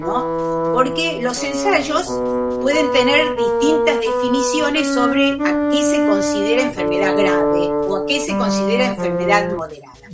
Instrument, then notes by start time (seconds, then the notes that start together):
bassoon
0.00 E3
1.34 C#3
2.05 B2
2.70 B3
3.35 A#3
4.04 B3
4.73 C#4
5.37 D4
6.75 D3
8.27 G3
8.96 F3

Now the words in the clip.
¿no? Porque los ensayos pueden tener distintas definiciones sobre a qué se considera enfermedad grave o a qué se considera enfermedad moderada.